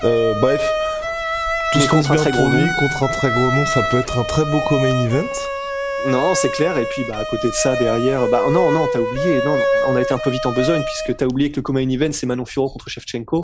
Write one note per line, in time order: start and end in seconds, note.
0.00 1.02 D#5
1.02 2.03 E5
2.04 3.02 F#5
3.02 4.04 E5
4.07 5.08 D#5
5.09 7.12 C#5
7.13 8.15 D#5
8.17 9.15 B4
9.15 10.16 C#5
10.16 11.17 D#5